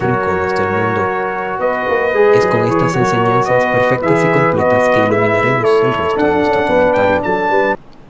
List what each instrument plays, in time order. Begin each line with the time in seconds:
0.00 tuba F#3, trombone F#4, horn A#4, trumpet C#5
1.58 tuba B3, horn B4, trumpet D#5
1.88 tuba A#3
2.13 tuba G#3, trombone G#4
2.41 tuba F#3
2.67 tuba E3, trumpet C#5
2.92 tuba F#3, trombone F#4, horn A#4
3.44 tuba B3, horn B4, trumpet D#5
4.01 tuba E3, trombone G#4, trumpet E5
4.55 tuba B3, trombone F#4, trumpet D#5
5.08 tuba G#3, trombone E4, trumpet E5
5.59 tuba A3, horn A4, trumpet C#5
6.16 tuba D4, trombone D4, trumpet F#5
6.45 tuba C#4
6.67 tuba B3, horn B4
6.92 trumpet G5
7.22 tuba F#3, horn A4, trumpet A5
7.50 tuba G3, horn B4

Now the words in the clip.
rincones del mundo. Es con estas enseñanzas perfectas y completas que iluminaremos el resto de nuestro comentario.